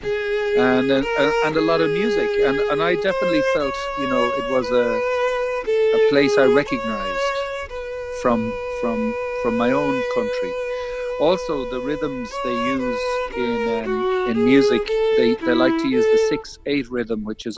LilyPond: \new Staff \with { instrumentName = "violin" } { \time 4/4 \tempo 4 = 117 gis'2 ais'4 gis'4~ | gis'2 c''4 cis''4~ | cis''4 b'2 a'4 | gis'4 cis''2 b'4~ |
b'1~ | b'1 | cis''4 b'4 ais'4 fis'4 | gis'4 a'4 e'4 a'4 | }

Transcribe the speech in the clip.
and uh, and a lot of music, and and I definitely felt you know it was a a place I recognized from mm. from from my own country. Also, the rhythms they use in um, in music, they they like to use the six eight rhythm, which is